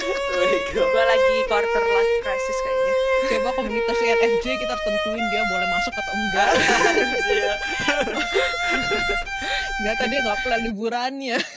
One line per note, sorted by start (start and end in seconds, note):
0.00 0.74 C#5
0.74 1.47 C5
1.47 2.21 A#4
2.22 3.68 C5
3.68 4.42 A#4
4.44 5.17 D#5
5.17 5.91 F5
5.91 8.13 G5
8.13 9.24 F5
9.25 10.71 G5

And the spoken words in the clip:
Bego. gue lagi quarter life crisis kayaknya. Coba komunitas INFJ kita harus tentuin dia boleh masuk atau enggak. Enggak tadi nggak plan liburannya.